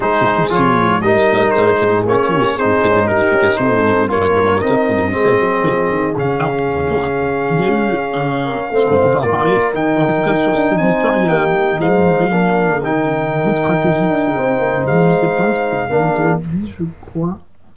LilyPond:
<<
  \new Staff \with { instrumentName = "trumpet" } { \time 4/4 \tempo 4 = 117 c''4 cis''4 dis''4 c''4 | cis''4 c''4 ais'4 c''4 | cis''4 dis''2. | f''1~ |
f''2 d''4 g''4~ | g''4 gis''4 g''4 f''4~ | f''4 g''2.~ | g''4 f''2. | }
  \new Staff \with { instrumentName = "horn" } { \time 4/4 gis'2 ais'4. gis'8~ | gis'8 g'8 gis'4 g'4 a'4 | ais'2 gis'2~ | gis'1~ |
gis'8 ais'8 c''4 ais'2~ | ais'4 c''4 g'4 c''4 | ais'1 | c''2. ais'8 gis'8 | }
  \new Staff \with { instrumentName = "trombone" } { \time 4/4 dis'4 f'4 dis'2 | cis'4 dis'2. | f'4 dis'4 c'2 | cis'1~ |
cis'4 c'4 f'4 dis'4~ | dis'1 | d'4 dis'2.~ | dis'2. d'4 | }
  \new Staff \with { instrumentName = "tuba" } { \time 4/4 gis4 f4 g4 gis4 | ais4 c'8 cis'8 dis'8 cis'8 c'4 | ais4 c'4 gis8 fis8 f8 dis8 | cis2. cis'4~ |
cis'4 a4 ais4 dis4 | dis'8 d'8 c'4 ais4 gis4 | ais4 dis2 dis'8 d'8 | c'8 ais8 gis2 ais4 | }
>>